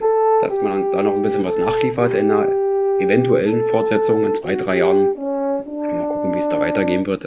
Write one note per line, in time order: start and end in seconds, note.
0.00 0.48 A4
0.48 1.46 G4
1.46 1.95 A4
1.98 3.44 G4
3.44 4.43 A4
4.44 4.69 F#4
4.70 5.15 G4
5.15 5.64 C#4
5.65 7.09 D4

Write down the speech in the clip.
dass man uns da noch ein bisschen was nachliefert in einer eventuellen Fortsetzung in zwei, drei Jahren. Mal gucken, wie es da weitergehen wird.